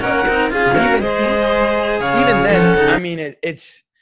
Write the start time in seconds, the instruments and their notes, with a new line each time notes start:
0.00 cello A#3 C#4, violin A#4, clarinet F#5
0.27 cello C4 D#4
0.50 cello C#4 F4, violin G#4, clarinet F5
0.76 cello F#4, violin A#4
0.99 cello G#3 G#4, violin C5, clarinet D#5
1.99 cello C#3, violin C#5, clarinet F5
2.47 cello F3 C#4, violin A4, clarinet F#5
2.74 cello C#3 D#4